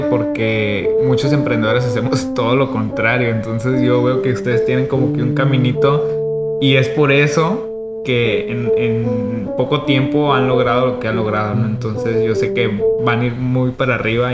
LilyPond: \new Staff \with { instrumentName = "tuba" } { \time 4/4 \tempo 4 = 146 d'4 cis'4 a4 d'4 | b4 c'2 cis'4~ | cis'4 d'4 g4 a4 | d2 a2~ |
a1 | gis4 a4 b4 cis'4 | d'4 gis8 ais8 b4 fis4 | b,4 b8 a8 g4 a4 | }